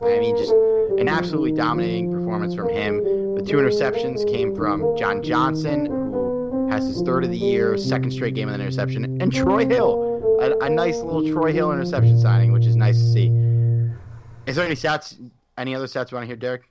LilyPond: \new Staff \with { instrumentName = "tuba" } { \time 4/4 \tempo 4 = 138 ais4 a4 g8 f8 dis4 | f2 ais8 gis8 g4 | gis4 ais8 gis8 g8 dis8 ais4 | dis4 d'8 c'8 b4 c'4 |
f4 g4 c2~ | c4. c'4 ais4 a8~ | a8 ais4 dis4 f4 ais,8~ | ais,1 | }